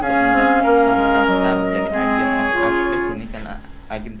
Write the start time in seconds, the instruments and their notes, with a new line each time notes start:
0.00 bassoon C#4, clarinet C#4, oboe G#4, flute F5
0.32 bassoon C4
0.63 bassoon A#3, oboe A#4
0.95 bassoon G#3
1.25 bassoon F#3, flute D#5
1.89 bassoon G#3, clarinet C4, oboe G#4
2.21 flute C#5
2.52 bassoon C#3, clarinet F4